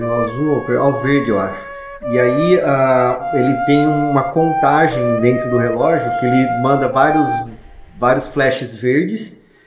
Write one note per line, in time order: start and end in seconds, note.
0.00 0.28 D5
0.28 2.01 C#5
2.01 2.58 D5
2.59 3.17 E5
3.18 4.33 F5
4.35 4.91 G5
4.91 5.19 D5
5.19 5.77 D#5
5.78 6.91 F5
6.91 7.48 G5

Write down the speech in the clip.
Ao azul ao verde, eu acho. E aí uh, ele tem uma contagem dentro do relógio que ele manda vários, vários flashes verdes